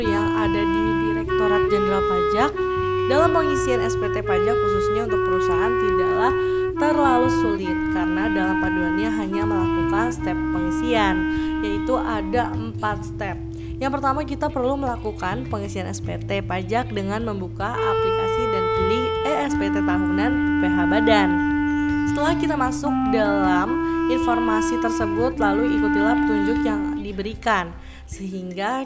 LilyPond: \new Staff \with { instrumentName = "clarinet" } { \time 4/4 \tempo 4 = 71 e'4. fis'8 gis'4 fis'4~ | fis'4 gis'4 fis'2 | e'4 dis'2 e'4 | dis'2. e'4~ |
e'1~ | e'4 a'2 d'4~ | d'2. c'8 d'8 | e'2 d'2 | }